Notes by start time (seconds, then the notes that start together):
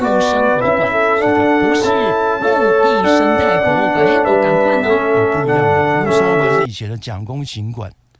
0.00 B3 F#4 B4 D5
0.60 C#4 E4 E5
0.91 A4
1.19 D4 F#5
1.82 C#4 E4 A5
2.40 A3 A4 C#5
3.03 D4 D5 F#5
3.35 C#4
3.64 B3 D4
3.95 A3 C#5
4.24 G3 B4 E5
4.82 A3 C#4 A4
5.44 D3 D4 F#5
6.04 A3 C#4 E5
6.39 G4